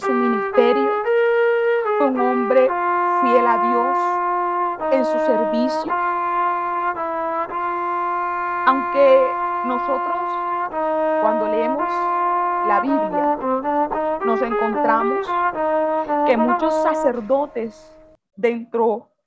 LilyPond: \new Staff \with { instrumentName = "trombone" } { \time 4/4 \tempo 4 = 112 g'4 gis'4 ais'4. gis'8 | g'4 f'2.~ | f'4 dis'2 f'4~ | f'4 e'4 f'2~ |
f'1 | dis'2 f'2 | dis'8 d'8 c'8 d'8 dis'8 g'8 gis'8 d'8 | g'8 f'8 dis'4 d'8 dis'16 f'16 dis'4 | }